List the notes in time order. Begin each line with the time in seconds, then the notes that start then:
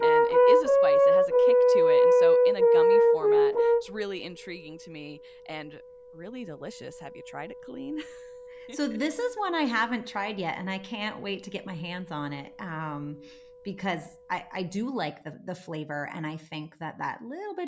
0.00 A#4
0.30 B4
0.65 C#5
1.30 B4
2.57 A#4
3.21 G#4
3.55 A#4
3.84 B4